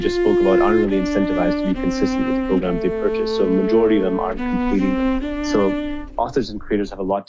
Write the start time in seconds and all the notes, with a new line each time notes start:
0.00 F4
0.89 D4
1.74 C4
2.63 A3
4.37 B3
4.78 C4
5.21 D4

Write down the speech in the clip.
just spoke about aren't really incentivized to be consistent with the programs they purchase. So majority of them aren't completing them. So authors and creators have a lot